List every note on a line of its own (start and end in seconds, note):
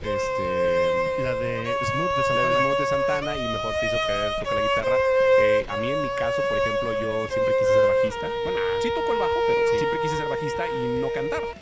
0.03 1.64 C5
1.64 3.22 C#5
3.22 4.43 D#5
4.44 4.82 C#5
4.82 5.63 C5
5.68 7.30 C#5
7.30 8.10 C5
8.10 11.53 A#4